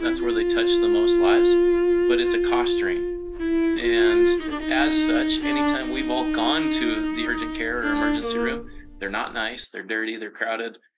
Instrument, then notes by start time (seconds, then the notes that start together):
viola
0.00 E4
0.18 F4
3.39 E4
3.81 F4
4.39 D#4
4.50 D4
4.60 D#4
5.42 D4
5.79 D#4
7.83 D4
8.21 A#3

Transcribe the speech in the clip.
That's where they touch the most lives, but it's a cost drain. And as such, anytime we've all gone to the urgent care or emergency room, they're not nice, they're dirty, they're crowded,